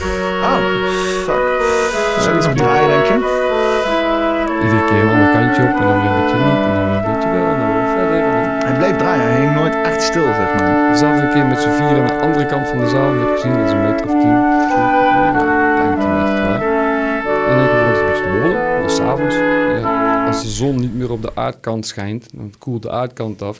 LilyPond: <<
  \new Staff \with { instrumentName = "flute" } { \time 4/4 \tempo 4 = 94 cis''2 dis''4 e''4 | fis''8 e''8 dis''4 e''4 cis''4 | fis''2 e''2~ | e''1 |
fis''1 | d''4 e''4 fis''4 g''4 | fis''4 e''2 d''4~ | d''8 cis''8 b'8 a'8 b'4 a'4 | }
  \new Staff \with { instrumentName = "oboe" } { \time 4/4 ais'2 b'2 | cis''4 b'2 a'4~ | a'4 b'2 a'4~ | a'1~ |
a'1~ | a'2. b'4 | fis'4 b'4 a'2~ | a'2 gis'4 e'4 | }
  \new Staff \with { instrumentName = "clarinet" } { \time 4/4 fis'2. gis'4 | fis'2 e'2 | d'2. cis'4~ | cis'1 |
d'1 | fis'4 e'4 d'2~ | d'2 cis'4 fis'4~ | fis'4 b8 cis'8 d'4 cis'4 | }
  \new Staff \with { instrumentName = "bassoon" } { \time 4/4 fis2 b8 ais8 gis4 | ais4 b8 a8 gis4 a4 | d'8 cis'8 b8 a8 g4 a4~ | a1 |
d'2 d2 | d'4 cis'4 d'4 b4 | a4 g4 a4 d4~ | d4 e2 a,4 | }
>>